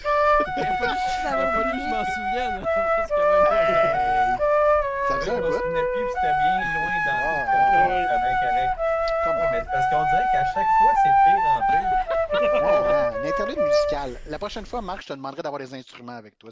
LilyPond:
\new Staff \with { instrumentName = "flute" } { \time 4/4 \tempo 4 = 137 d''4 fis''2 e''4 | fis''2 e''4 d''4 | e''4 fis''4 d''4 cis''4 | b'2 fis''4 gis''4~ |
gis''4 g''4 fis''2 | e''2 fis''2 | a''4 g''4 a''8 g''8 fis''8 e''8 | d''2 cis''4 d''4 | }